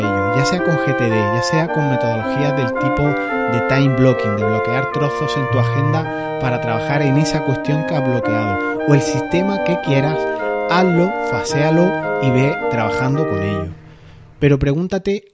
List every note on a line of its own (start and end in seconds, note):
0.00 0.55 D4
0.00 0.55 F4
0.00 0.56 B4
0.00 0.56 F5
0.56 1.10 E4
0.56 1.09 G4
0.56 1.65 C5
0.56 1.09 G5
1.09 1.63 F4
1.09 1.65 F4
1.09 1.64 A5
1.65 2.20 A#3
1.65 2.18 D4
1.65 2.21 D5
1.65 2.74 G5
2.18 2.77 C4
2.18 2.72 E4
2.18 3.03 C5
2.74 3.30 D4
2.74 3.01 F4
2.74 3.83 F5
3.03 3.28 G4
3.03 3.30 B4
3.28 4.12 C4
3.28 3.83 A4
3.28 4.94 C5
3.84 4.39 G4
3.84 4.38 E5
4.13 4.37 A#3
4.37 4.91 A3
4.37 6.03 F4
4.37 4.91 F5
4.91 5.46 A#3
4.91 7.67 A#4
4.91 6.00 D5
5.49 6.02 A#2
6.02 7.11 D#3
6.02 8.21 D#4
6.02 7.65 G5
7.12 7.63 D4
7.63 8.18 C4
7.63 8.46 C5
7.63 7.92 G#5
7.94 8.21 G5
8.21 8.74 D4
8.21 8.75 F4
8.21 8.77 F5
8.46 9.28 A#4
8.74 9.01 D#4
8.74 9.27 D#4
8.74 10.38 G5
9.03 9.31 D4
9.27 9.56 C4
9.27 9.82 D4
9.27 9.84 D5
9.56 9.83 B3
9.84 10.11 C4
9.84 10.93 D#4
9.84 10.38 G4
10.11 10.38 A#3
10.38 10.89 G#3
10.38 10.92 C5
10.38 11.47 F5
10.89 11.44 A#3
10.89 11.48 D4
10.89 12.01 A#4
11.49 12.03 D#3
11.49 12.58 D#4
11.49 12.01 G5
12.01 12.57 G#3
12.01 12.56 C5
12.01 13.11 F5
12.56 13.11 A#3
12.56 13.13 D4
12.56 13.65 A#4
13.11 13.66 D#3
13.11 13.67 G4
13.11 13.67 D#5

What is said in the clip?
ello, ya sea con GTD, ya sea con metodologías del tipo de time blocking, de bloquear trozos en tu agenda para trabajar en esa cuestión que has bloqueado, o el sistema que quieras, hazlo, faséalo y ve trabajando con ello. Pero pregúntate